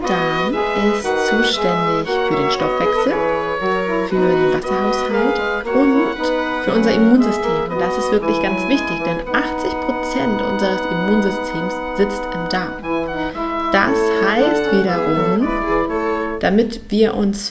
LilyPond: <<
  \new Staff \with { instrumentName = "oboe" } { \time 4/4 \tempo 4 = 117 dis''4 e''4 fis''4 e''4 | fis''8 e''8 dis''4 cis''2 | b'4 dis''4 f''4 fis''4~ | fis''2 e''4 dis''4 |
gis''2 fis''2~ | fis''1~ | fis''4 gis''8 fis''8 e''4 cis''4 | fis''4 e''4 d''4 cis''4 | }
  \new Staff \with { instrumentName = "viola" } { \time 4/4 b'1 | cis''4. b'4. ais'4 | fis'4 b'2 cis''4 | b'4. ais'8 b'2~ |
b'1~ | b'1~ | b'2. a'4~ | a'4 gis'8 a'8 b'8 gis'8 a'4 | }
  \new Staff \with { instrumentName = "saxophone" } { \time 4/4 fis'4 gis'4 fis'4 gis'4 | fis'4. gis'16 a'16 gis'4 fis'8 e'8 | dis'4 fis'4 gis'4 fis'8 e'8 | dis'4 cis'4 gis'4 fis'4 |
e'2 dis'2~ | dis'1~ | dis'4 e'8 dis'8 e'2 | d'8 cis'8 b4 e'2 | }
  \new Staff \with { instrumentName = "bassoon" } { \time 4/4 b4 gis4 dis4 gis4 | ais4 b4 e4 fis4 | b,4 b4 ais8 gis8 ais4 | b4 fis4 gis8 ais8 b4 |
e8 fis8 gis8 e8 b2~ | b1~ | b4 e4 gis4 a4 | d4 e8 fis8 gis8 e8 a4 | }
>>